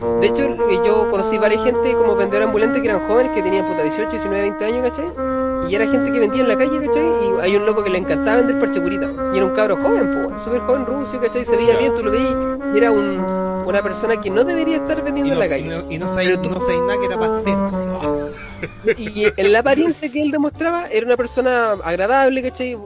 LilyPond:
\new Staff \with { instrumentName = "bassoon" } { \time 4/4 \tempo 4 = 105 ais,4 ais4 a4 ais4 | c'8 cis'8 dis'2.~ | dis'4 c'4 cis'4 c'4 | ais4 gis4 cis'2 |
c'4 cis'4 gis2 | ais4 c'4 cis'4 fis4 | gis4 cis2. | fis4 b4 a8 g8 fis8 d8 | }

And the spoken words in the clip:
Mm. De hecho, yo conocí varias gente como vendedor ambulante que eran jóvenes, que tenían puta 18, 19, 20 años, ¿cachai? Y era gente que vendía en la calle, ¿cachai? Y hay un loco que le encantaba vender parche curita, weón. Y era un cabro joven, pues, súper joven, rucio, ¿cachai? Se veía bien, tú lo veías y era un, una persona que no debería estar Y vendiendo no, en la y calle. no, y no tú- no nada que era pastero, así. ah. Y en la apariencia que él demostraba, era una persona agradable, ¿cachai?